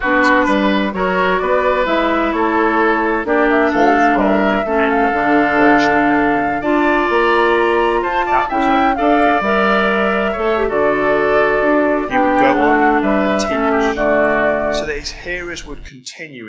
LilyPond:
<<
  \new Staff \with { instrumentName = "flute" } { \time 4/4 \tempo 4 = 129 b'2 cis''4 d''4 | e''4 cis''2 d''8 e''8 | f''4 e''4. f''4.~ | f''2~ f''16 a''4 ais''8.~ |
ais''4~ ais''16 a''4 g''4 f''8.~ | f''16 e''2~ e''8. d''4~ | d''2 g''4 fis''4 | e''2 d''2 | }
  \new Staff \with { instrumentName = "oboe" } { \time 4/4 fis'4 b'4 ais'4 b'4~ | b'4 a'2 g'4 | a'4 ais'4 a'2~ | a'2~ a'16 d''4.~ d''16~ |
d''4~ d''16 c''8 d''8 e''4 d''8.~ | d''2~ d''16 cis''8. a'4~ | a'2 g'4 fis'4 | b'4 a'8 g'8 fis'2 | }
  \new Staff \with { instrumentName = "clarinet" } { \time 4/4 d'2 fis'2 | e'2. d'4~ | d'2 cis'4 d'4~ | d'2~ d'16 f'4.~ f'16~ |
f'2~ f'16 e'4 a'8.~ | a'16 ais'2 a'8 g'16 fis'4~ | fis'2 d'2~ | d'4 cis'4 a2 | }
  \new Staff \with { instrumentName = "bassoon" } { \time 4/4 b4 g4 fis4 b4 | gis4 a2 ais4 | a4 g4 a4 d4~ | d2~ d16 d'4 ais8.~ |
ais4~ ais16 f'4 cis'4 d'8.~ | d'16 g2 a8. d4~ | d4 d'4 b4 a4 | g4 a4 d2 | }
>>